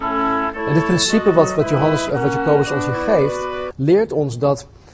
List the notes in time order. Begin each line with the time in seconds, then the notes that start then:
0.00 A2 C#4 E4 A4
0.52 A3 E4 A4 C#5
1.06 G#3 F#4 D#5
1.33 F#3
1.57 G#3 E4 B4 E5
2.12 A#3 C#4 F#4 F#5
2.65 B3 D4 D5
2.91 E4
3.19 F#4 B4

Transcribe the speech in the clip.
En dit principe wat, wat, Johannes, of wat Jacobus ons hier geeft, leert ons dat